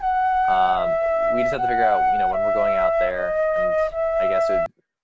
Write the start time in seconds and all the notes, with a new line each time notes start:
0.00 F#5
0.77 E5
1.55 F#5
2.32 E5
3.11 D#5
3.91 E5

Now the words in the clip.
Um we just have to figure out, you know, when we're going out there and I guess it would